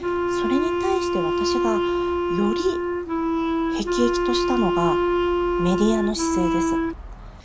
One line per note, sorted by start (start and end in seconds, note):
0.00 3.06 F4
3.06 3.83 E4
3.84 6.14 F4
6.15 6.92 E4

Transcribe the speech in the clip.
それに対して私がより辟易としたのがメディアの姿勢です。